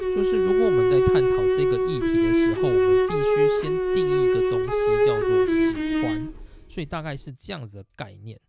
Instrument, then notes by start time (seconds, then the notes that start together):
viola
0.00 F#4
2.01 E4
2.55 F#4
3.08 G#4
3.63 F#4
4.68 G#4
5.21 F#4
5.47 E4
5.75 D#4